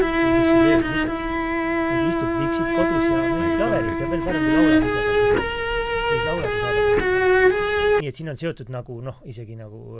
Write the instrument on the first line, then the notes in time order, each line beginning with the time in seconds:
cello
0.00 E4
0.82 D#4
1.06 E4
4.30 D#4
4.81 G#4
5.37 A#4
6.44 G#4
6.99 F#4
7.50 G#4